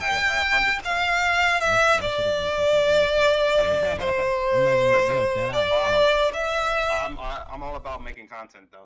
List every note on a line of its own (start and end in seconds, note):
0.00 0.79 G5
0.84 1.60 F5
1.60 2.00 E5
2.01 3.98 D5
3.99 5.53 C5
5.53 6.32 D5
6.33 7.12 E5